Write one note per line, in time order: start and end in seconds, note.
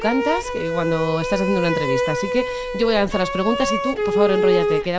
0.00 0.43 A#4
0.43 3.07 B4
3.10 3.95 C#5
3.95 4.83 G#4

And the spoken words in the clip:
cantas que cuando estás haciendo una entrevista. Así que yo voy a lanzar las preguntas y tú, por favor, enróllate, que da